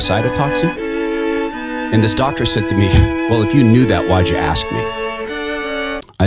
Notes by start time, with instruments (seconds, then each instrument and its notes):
0.00 cello B3, viola D4, violin B4 G#5
0.75 cello C#4, viola E4, violin A4 A5
1.50 viola B3, cello D#4, violin B4
2.26 viola E4, cello E4, violin G#5
3.77 cello C#4, violin A4 A5
4.52 cello A3, viola A4, violin C#5
5.26 cello D4, violin D5 F#5
5.63 cello C#4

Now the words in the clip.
cytotoxin? And this doctor said to me, Well, if you knew that, why'd you ask me? I